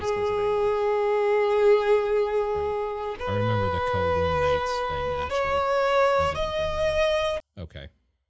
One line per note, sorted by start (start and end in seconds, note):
0.00 3.16 G#4
3.19 5.30 B4
5.30 6.34 C#5
6.34 7.40 D#5